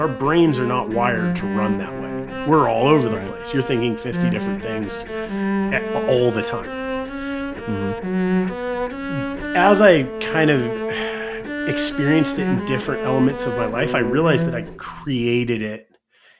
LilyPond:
\new Staff \with { instrumentName = "cello" } { \time 4/4 \tempo 4 = 131 c'8 ais8 gis4 g8 f8 g4 | c4 c'8 ais8 a4 ais4~ | ais4 f8 g8 a8 ais8 a8 g8~ | g8 a4 ais4 c'4 cis'8~ |
cis'8 ais4 fis4 b4 cis'8~ | cis'8 d'4 a2~ a8~ | a4 d'4 cis'4 fis8 gis8 | a4 b4 b,4 e4 | }